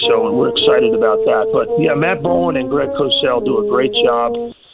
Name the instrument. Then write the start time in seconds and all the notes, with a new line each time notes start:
tuba
0.02 A#3
0.60 A3
1.67 A#3
2.25 C4
2.83 C#4
3.39 G#3
3.93 A#3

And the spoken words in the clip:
So we're excited about that. But yeah, Matt Bowen and Greg Cosell do a great job